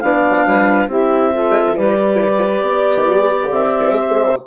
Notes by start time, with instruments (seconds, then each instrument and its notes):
0.00 bassoon B3, clarinet D4 F5, saxophone D5
0.46 bassoon G3, saxophone B4
0.87 bassoon C4, clarinet E4 E5, saxophone G4
1.32 clarinet F4, saxophone A4
1.76 bassoon G3, clarinet G4 D5, saxophone B4
2.61 bassoon B3, saxophone D5
3.51 bassoon C4, clarinet E5
3.96 saxophone C5